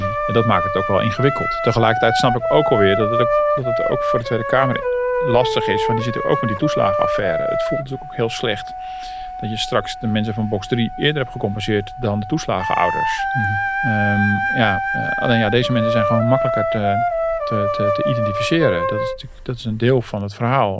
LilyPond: \new Staff \with { instrumentName = "flute" } { \time 4/4 \tempo 4 = 100 d''2 e''4 fis''4 | e''4 d''4 e''8 d''8 cis''4 | b'4 a'4 cis''4 d''4 | e''4 fis''2.~ |
fis''1~ | fis''4 a''4 g''2~ | g''2 d''4 e''4 | f''8 e''8 d''2 c''4 | }